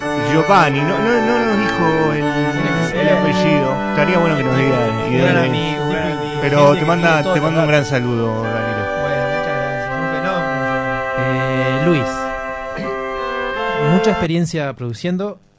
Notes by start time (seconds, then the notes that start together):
0.00 D3 D4 A4 F#5
0.72 C#3 E4 G5
1.10 B2 D4
1.46 A2 C#4
2.18 D3 D4 F#5
2.55 E3 C#4
2.93 F#3 D4 D5
3.63 G3 B4 E5
4.39 A3 C#4 A4
5.12 D3 D4 F#5
8.05 B3
8.41 G4 D5
9.86 C4 E5
12.81 G4 C5
13.17 B3
13.54 A3 A4 F5